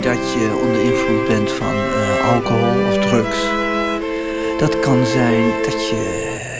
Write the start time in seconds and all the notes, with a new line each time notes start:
0.00 C3 E4 G4 C5
1.59 C4 G4 C5 E5
2.39 G3 B4 D5
3.21 G#3 E4 E5
3.99 A3 A4 C5